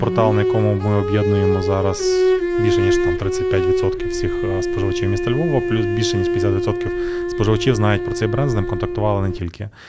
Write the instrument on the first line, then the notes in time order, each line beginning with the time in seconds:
viola
0.03 F#4
0.80 G#4
1.99 F#4
2.39 F4
3.20 F#4
3.97 F4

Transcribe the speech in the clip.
портал, на якому ми об'єднуємо зараз. Більше ніж там 35% всіх е, споживачів міста Львова, плюс більше ніж 50% споживачів знають про цей бренд, з ним контактували не тільки.